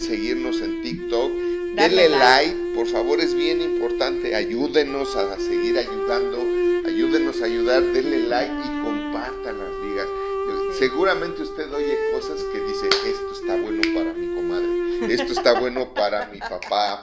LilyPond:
\new Staff \with { instrumentName = "viola" } { \time 4/4 \tempo 4 = 123 e'2 f'2 | g'4 f'2.~ | f'2 g'4 f'4 | g'4 f'4 e'4 f'4~ |
f'8 e'8 d'2 g'4~ | g'1 | a'4 g'2~ g'8 f'8 | e'4 f'2. | }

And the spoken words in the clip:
seguirnos en TikTok Denle like. por favor, es bien importante. Ayúdenos a seguir ayudando. Ayúdenos a ayudar, denle like y comparta las ligas. Seguramente usted oye cosas que dice, esto está bueno para mi comadre, esto está bueno para mi papá,